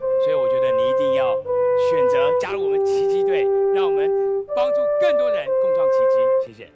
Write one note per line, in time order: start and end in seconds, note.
0.00 1.45 C5
1.45 2.45 B4
2.47 4.47 G4
4.48 5.45 D5
5.45 6.45 C5